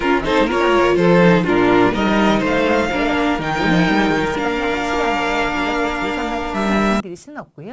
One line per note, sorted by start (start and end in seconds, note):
0.00 0.22 C#4
0.00 0.24 C#4
0.00 0.23 F4
0.00 0.22 A#4
0.24 0.50 C4
0.24 0.48 D#4
0.24 0.46 A4
0.24 0.49 C5
0.46 0.96 A#3
0.46 1.21 F4
0.46 0.94 A#4
0.46 0.96 C#5
0.96 1.44 F3
0.96 1.43 A4
0.96 1.44 C5
1.22 1.45 D#4
1.43 1.93 A#2
1.43 1.93 D4
1.43 1.92 F4
1.43 1.93 A#4
1.93 2.41 G3
1.93 2.90 D#4
1.93 2.39 A#4
1.93 2.42 D#5
2.39 2.90 A3
2.39 2.87 C5
2.46 3.40 F5
2.91 3.39 A#3
2.91 3.40 D4
2.91 7.00 A#4
3.39 3.63 D#3
3.39 4.34 D#4
3.39 4.37 G5
3.63 3.87 F3
3.87 4.09 G3
4.09 4.33 D#3
4.34 6.53 A#3
4.34 7.00 D4
4.34 6.54 F5
6.53 7.00 G3
6.53 7.00 E5